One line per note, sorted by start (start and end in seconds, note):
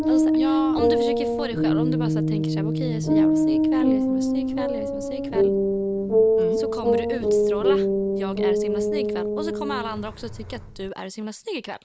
0.00 0.76 D#4
0.78 1.53 A#3
1.53 3.04 D#3
3.07 3.81 D#4
3.81 4.55 C4
4.55 5.31 C#4
5.33 6.09 G3
6.09 6.83 A3
6.83 7.21 A#3
7.22 7.59 G#3
7.61 8.35 G3
8.35 9.87 G#3